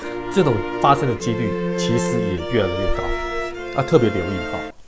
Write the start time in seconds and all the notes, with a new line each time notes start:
0.00 A#2 D4 F4 A#4
1.18 F3 F4 A4 C5
2.37 A#3 A#4 D5
2.93 E5
3.53 A3 C5 F5
4.13 D#4